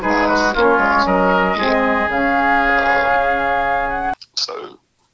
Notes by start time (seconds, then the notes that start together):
0.00 G#3 D#4 G#4 B4
0.27 F#4
0.53 A#3 C#4 F4 C#5
0.78 G#3
1.05 F#3 A#4 D#5
1.55 G#3 C4 G#4
2.08 C#3 C#4 F5
3.89 F#5